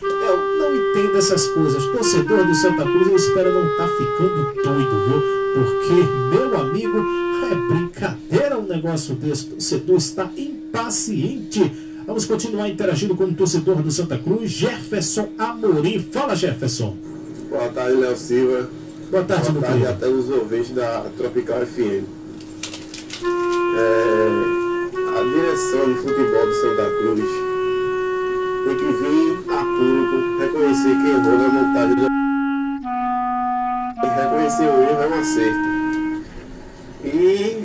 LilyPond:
\new Staff \with { instrumentName = "clarinet" } { \time 4/4 \tempo 4 = 53 g'4.~ g'16 f'16 dis'8 f'16 g'16 gis'4 | g'2 f'4 dis'4~ | dis'1~ | dis'1~ |
dis'1~ | dis'8 f'4. fis'4 gis'4 | fis'2 f'4 cis'4~ | cis'4 b4 ais4 dis'4 | }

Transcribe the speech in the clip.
Eu não entendo essas coisas. Torcedor do Santa Cruz, eu espero não estar ficando doido, viu? Porque, meu amigo, é brincadeira um negócio desse. O torcedor está impaciente. Vamos continuar interagindo com o torcedor do Santa Cruz, Jefferson Amorim. Fala, Jefferson. Boa tarde, Léo Silva. Boa tarde, Boa tarde até os ouvintes da Tropical FM. É, a direção de futebol de Santa Cruz tem que vir a público reconhecer que errou na montagem do... E reconhecer o erro é um acerto. E